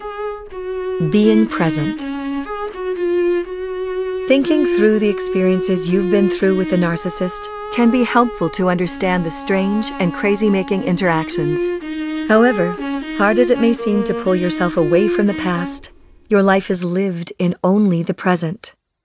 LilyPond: \new Staff \with { instrumentName = "viola" } { \time 4/4 \tempo 4 = 122 gis'4 fis'4. e'8 dis'4 | cis'4 gis'8 fis'8 f'4 fis'4~ | fis'4 f'4 fis'2 | f'4 dis'4 gis'2~ |
gis'2 cis'2~ | cis'2~ cis'8 dis'8 f'4 | dis'4 gis'4 cis'8 dis'8 f'8 cis'8 | ais4 dis'4 f'4 dis'8 cis'8 | }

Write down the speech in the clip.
Being present. Thinking through the experiences you've been through with a narcissist can be helpful to understand the strange and crazy making interactions. However, hard as it may seem to pull yourself away from the past, your life is lived in only the present.